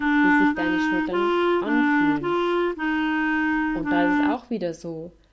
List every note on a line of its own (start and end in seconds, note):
0.00 0.54 D4
0.54 1.08 D#4
1.10 1.64 F4
1.64 2.18 D4
2.20 2.74 F4
2.76 3.82 D#4
3.82 4.35 D4